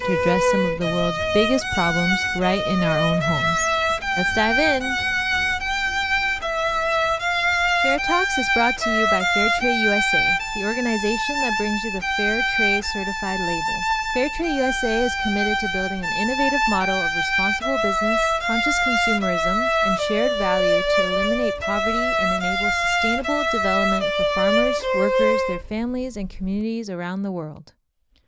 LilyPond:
\new Staff \with { instrumentName = "violin" } { \time 4/4 \tempo 4 = 75 b'4 dis''4 fis''4 dis''4 | e''4 g''4 fis''4 g''4 | e''4 f''4 g''4 e''8 f''8 | g''4 a''2 g''4 |
a''2 g''2 | a''4 g''4 e''4 f''4 | e''4 d''2 e''4 | f''4 e''4 d''4 c''4 | }